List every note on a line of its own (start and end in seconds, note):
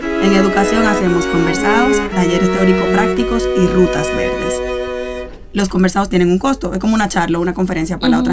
0.00 0.52 C#4
0.00 0.49 E4
0.00 1.04 G#4
0.00 1.03 E5
0.49 1.04 B3
0.49 1.02 D#4
1.03 1.56 A#3
1.03 2.09 C#4
1.03 1.57 F#4
1.03 2.08 F#5
1.56 2.09 G#3
1.56 2.10 G#4
2.10 3.16 F#3
2.10 5.27 F#4
2.10 3.16 A#4
2.10 3.16 E5
3.17 5.28 B3
3.17 5.27 B4
3.17 5.28 D#5